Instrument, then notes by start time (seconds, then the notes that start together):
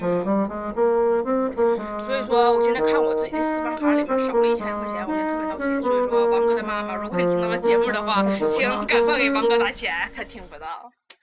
bassoon
0.00 F3
0.24 G3
0.48 G#3
0.75 A#3
1.24 C4
1.56 A#3
1.77 G#3
2.28 A#3
2.76 D#3
3.31 D#4
3.80 D4
4.07 C4
4.31 A#3
4.58 G#3
5.06 D#4
5.57 C#4
5.82 B3
6.09 A#3
6.60 G#3
7.11 F3
7.61 A#3
7.86 G#3
8.14 G3
8.38 D#3
8.60 G#3
8.90 A#3
9.15 C#4
9.40 A#3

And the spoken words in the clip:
嗯所以说，我现在看我自己的私房卡里面少了一千块钱，我现在特别闹心。所以说，王哥的妈妈，如果你听到了节目的话 请赶快给王哥打钱，他听不到。